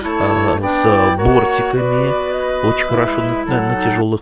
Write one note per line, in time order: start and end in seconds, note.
0.00 0.60 A3
0.00 0.57 E4
0.00 0.60 C#5
0.00 0.60 A5
0.60 1.16 B3
0.60 0.87 D4
0.60 1.17 D5
0.60 1.17 G5
0.87 1.15 E4
1.15 1.73 A#3
1.15 2.87 F#4
1.15 1.75 C#5
1.15 1.75 F#5
1.74 2.88 B3
1.74 3.46 B4
1.74 2.31 D5
2.31 2.87 D#5
2.87 3.45 G#3
2.87 3.72 E4
2.87 3.44 E5
3.46 4.02 F#3
3.46 4.02 A4
3.46 4.02 F#5
3.72 4.01 D#4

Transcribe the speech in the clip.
э, с бортиками, очень хорошо на, на, на тяжелых